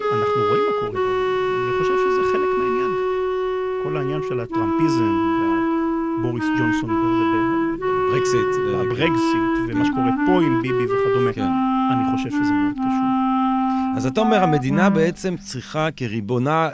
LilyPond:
\new Staff \with { instrumentName = "clarinet" } { \time 4/4 \tempo 4 = 127 gis'2 fis'2~ | fis'1~ | fis'4. e'2~ e'8~ | e'4. dis'4 e'4.~ |
e'8 fis'2~ fis'8 e'4~ | e'8 d'8 c'8 d'8 e'8 fis'8 g'4 | c'2 d'4 c'4~ | c'2 b4 g4 | }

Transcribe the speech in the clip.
אנחנו רואים מה קורה בעולם היום. אני חושב שזה חלק מהעניין גם. כל העניין של הטראמפיזם והבוריס ג'ונסון ברקסיט. בברקסיט, ומה כן. שקורה פה עם ביבי וכדומה, כן. אני חושב שזה מאוד קשור. אז אתה אומר, המדינה בעצם צריכה כריבונה